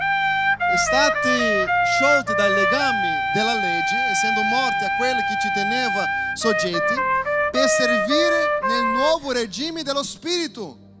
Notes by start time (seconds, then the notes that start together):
0.00 G5
0.59 F5
0.86 D#5
1.14 D5
1.38 D#5
1.66 F5
2.26 D5
2.79 G5
6.40 D#5
6.72 D5
6.96 C5
7.25 D5
7.54 D#5
8.08 D5
8.62 C5